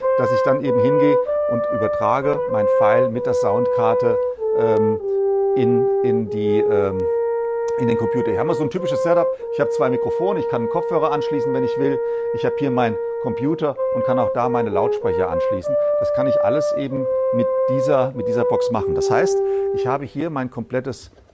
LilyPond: \new Staff \with { instrumentName = "horn" } { \time 4/4 \tempo 4 = 96 c''4 b'4 d''4. c''16 b'16 | c''4 b'2 a'4 | g'2 gis'4 ais'4~ | ais'2 c''4 ais'4~ |
ais'1~ | ais'2 c''4 ais'8 gis'8 | ais'8 c''8 d''2 c''4~ | c''4 b'4 g'2 | }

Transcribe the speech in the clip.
dass ich dann eben hingehe und übertrage mein File mit der Soundkarte ähm, in, in, die, ähm, in den Computer. Hier haben wir so ein typisches Setup. Ich habe zwei Mikrofone, ich kann einen Kopfhörer anschließen, wenn ich will. Ich habe hier meinen Computer und kann auch da meine Lautsprecher anschließen. Das kann ich alles eben mit dieser, mit dieser Box machen. Das heißt, ich habe hier mein komplettes